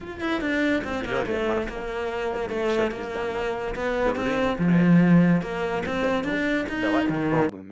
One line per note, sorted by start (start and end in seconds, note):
0.00 0.20 F4
0.20 0.41 E4
0.41 0.82 D4
0.83 1.04 C4
1.04 1.25 A#3
1.26 1.67 A3
1.69 2.49 A#3
2.49 2.91 A3
2.91 3.74 A#3
3.75 4.15 B3
4.15 4.57 C4
4.58 5.41 F3
5.41 5.83 A#3
5.85 6.23 C4
6.23 6.65 D4
6.69 7.09 D#4
7.09 7.49 D#3